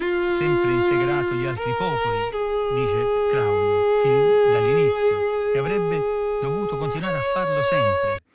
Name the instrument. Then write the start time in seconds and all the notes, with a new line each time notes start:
violin
0.00 F4
1.56 A#4
2.32 G#4
7.02 C#5